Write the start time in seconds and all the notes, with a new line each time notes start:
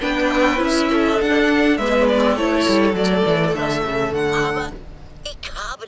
0.00 B3 D4 B4 G5
0.57 C#4 E4
0.64 E5
0.92 A4
1.21 D4 F#5
1.77 G#3 B3 B4 E5
2.08 D5
2.35 A3 E4 A4 C#5
2.68 G3
2.93 F#3 A3 D5
3.25 E3
3.54 D3 E5
3.84 C#3
4.12 D3 F#5